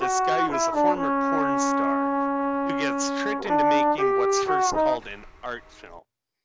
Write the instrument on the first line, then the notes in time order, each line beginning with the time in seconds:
trombone
0.00 F#4
0.51 E4
0.73 D4
0.96 C#4
3.48 D4
3.98 G4
4.47 F#4
4.74 D#4